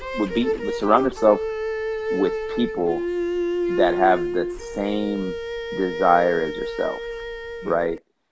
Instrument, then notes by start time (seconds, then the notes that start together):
viola
0.00 C5
0.29 A#4
0.43 A4
0.58 A#4
0.82 G4
1.16 A4
2.86 F4
4.59 A#4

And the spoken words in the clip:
would be surround yourself with people that have the same desire as yourself, mm-hmm. right?